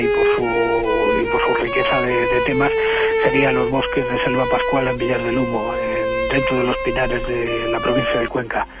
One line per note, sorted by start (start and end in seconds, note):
0.00 0.41 G#4
0.41 0.83 A#4
0.83 1.23 B4
1.23 1.64 A#4
1.66 2.07 C#5
2.07 2.48 B4
2.48 3.72 A4
3.73 4.97 B4
4.97 7.45 C5
7.46 8.28 D5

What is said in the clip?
y por su y por su riqueza de, temas sería los bosques de Selva Pascual en Villar del Humo, dentro de los pinares de la provincia de Cuenca.